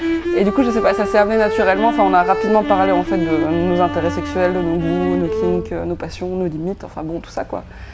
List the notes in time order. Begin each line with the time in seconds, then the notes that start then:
0.00 E4
0.23 F4
0.43 G4
1.32 A4
1.73 D4
2.21 A4
2.61 D4
3.06 E4
3.48 D4
4.79 C#4
5.25 A3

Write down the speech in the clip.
Et du coup, je sais pas, ça s'est amené naturellement. Enfin, on a rapidement parlé en fait de nos intérêts sexuels, de nos goûts, nos kinks, euh, nos passions, nos limites, enfin bon, tout ça quoi.